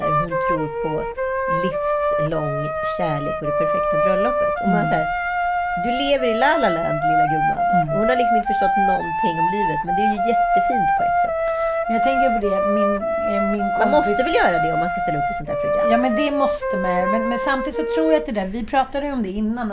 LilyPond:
\new Staff \with { instrumentName = "flute" } { \time 4/4 \tempo 4 = 105 d''8 c''8 ais'4 c''4 d''4 | dis''2 d''2 | f''2~ f''8. e''4~ e''16~ | e''16 f''8 g''8 f''8 e''8 f''8 g''4 a''16~ |
a''4~ a''16 g''8 f''4 g''8 f''8 e''16~ | e''8. f''4 d''4 e''4 f''16~ | f''2. d''4 | dis''8 d''8 c''2 ais'4 | }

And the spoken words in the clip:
här, hon tror på livslång kärlek och det perfekta bröllopet. Och man så här, du lever i La La Land, lilla gumman. Hon har liksom inte förstått någonting om livet, men det är ju jättefint på ett sätt. Men jag tänker på det, min, eh, min kompis... Man måste väl göra det om man ska ställa upp i sånt här program? Ja, men det måste man. Men, men samtidigt så tror jag att det där, vi pratade ju om det innan,